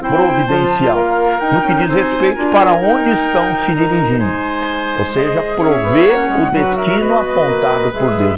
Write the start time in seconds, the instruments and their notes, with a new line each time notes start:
0.00 bassoon C4, clarinet E4, oboe C5, flute G5
0.47 bassoon F3, clarinet F4, flute A5
0.92 bassoon A#3, oboe A#4, flute F5
1.39 bassoon D#4, clarinet D#4, flute G5
1.63 bassoon C#4
1.87 bassoon C4, oboe C5, flute G#5
2.34 bassoon D4, clarinet F4, oboe A#4
2.80 bassoon D#4, clarinet D#4, flute G5
3.72 bassoon D#3, flute A#5
4.18 bassoon G#3, oboe C5, flute G#5
5.13 clarinet G#4, flute D#5
5.58 bassoon C#4, oboe C#5, flute E5
5.82 bassoon B3
6.06 bassoon A#3, clarinet C#4, flute F#5
6.28 bassoon G#3
6.52 bassoon F#3, clarinet F#4, oboe B4
6.76 oboe A#4, flute E5
6.99 bassoon B3, oboe B4, flute D#5
7.45 bassoon A#3
7.92 bassoon G#3, clarinet G#4, flute E5